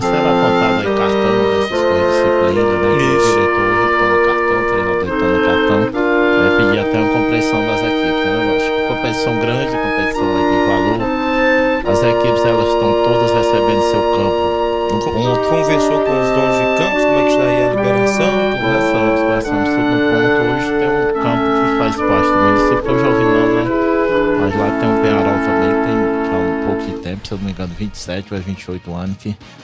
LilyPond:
<<
  \new Staff \with { instrumentName = "oboe" } { \time 4/4 \tempo 4 = 71 f''4 dis''2 d''4~ | d''2 c''4 f''4 | g''2.~ g''8 gis''8 | ais''4 a''4 ais''2~ |
ais''2. a''4~ | a''4 g''2 fis''4~ | fis''4 e''4 d''4 cis''4 | b'4 a'2. | }
  \new Staff \with { instrumentName = "horn" } { \time 4/4 a'4 ais'4 c''4 ais'4~ | ais'2 a'4 ais'4~ | ais'1~ | ais'4 c''4 d''2~ |
d''2 dis''2 | d''2 cis''4 a'4~ | a'2~ a'8 gis'8 a'4 | gis'4 e'2. | }
  \new Staff \with { instrumentName = "clarinet" } { \time 4/4 c'4 g'4 f'2~ | f'2 dis'4 f'4 | dis'1 | f'4 dis'4 f'2~ |
f'2 g'2 | fis'4 g'8 fis'8 e'4 d'4~ | d'4 cis'4 d'4 e'4~ | e'8 d'8 cis'2. | }
  \new Staff \with { instrumentName = "bassoon" } { \time 4/4 f4 g4 a4 ais4~ | ais2 c'4 d'4 | dis'2 dis4 dis'4 | d'4 c'4 ais2~ |
ais2 dis'8 d'8 c'4 | d'4 g4 a4 d4~ | d4 a4 b4 cis'8 d'8 | e'8 e8 a2. | }
>>